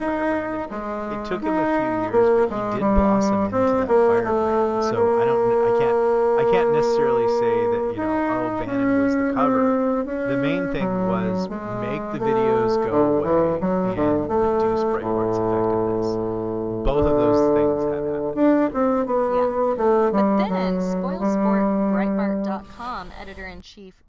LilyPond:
\new Staff \with { instrumentName = "bassoon" } { \time 4/4 \tempo 4 = 85 dis'4 gis4 dis'4 ais8 gis8 | g4 c'8 ais8 a4 ais4~ | ais2.~ ais16 dis'8.~ | dis'16 cis'4 c'4 cis'4 fis8.~ |
fis16 gis4 a4 d8 e8 fis8 d16~ | d16 a4 a,2~ a,8. | d2 d'8 c'8 b4 | a8 g8 fis4 g2 | }